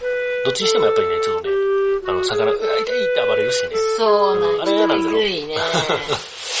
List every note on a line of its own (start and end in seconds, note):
0.00 0.58 B4
0.59 1.43 A4
1.43 2.01 G4
2.02 2.29 F#4
2.29 2.58 G#4
2.59 2.86 A4
2.86 3.71 B4
3.71 4.00 A4
4.04 4.62 G#4
4.62 5.19 E4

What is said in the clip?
どっちにしてもやっぱりね、ちょっとね、あの、魚、うわ、痛いって暴れるしね。そうなんうんあれ嫌なんだろえぐいね。